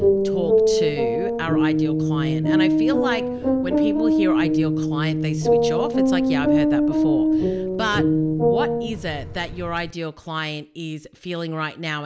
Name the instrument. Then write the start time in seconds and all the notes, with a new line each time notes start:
tuba
0.00 G3
0.47 A3
0.96 A#3
1.47 D#3
2.44 D#4
2.92 B3
3.43 C4
3.70 D4
3.94 D#4
4.41 D#3
5.44 A#3
5.93 C4
6.43 D4
6.89 D#4
7.40 F#3
7.94 D#3
8.39 A#3